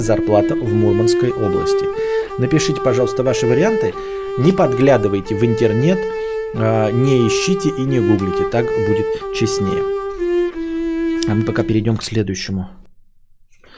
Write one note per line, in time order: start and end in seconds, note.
0.00 0.64 E4
0.64 1.28 F4
1.28 1.93 G4
1.93 2.26 A4
2.28 3.26 G4
3.26 3.92 A4
3.92 5.24 G4
5.25 6.55 A4
6.55 7.87 G4
7.89 8.19 F4
8.19 8.52 G4
8.53 9.19 A4
9.19 10.17 G4
10.17 10.50 F4
10.54 11.86 E4